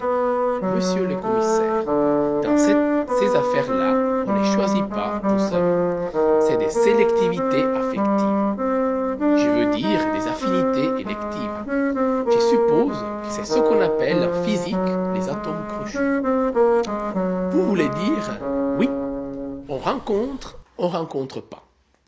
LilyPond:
\new Staff \with { instrumentName = "bassoon" } { \time 4/4 \tempo 4 = 98 b4 fis4 a4 d4 | d'4 b4 c'4 g4 | gis8 g8 f4 dis4 ais4 | c'4 g4 c'4 d'4 |
dis'4 c'4 gis4 cis'8 c'8 | ais4 gis4 dis4 f4 | fis4 gis4 cis'8 c'8 ais8 gis8 | fis4 gis4 cis2 | }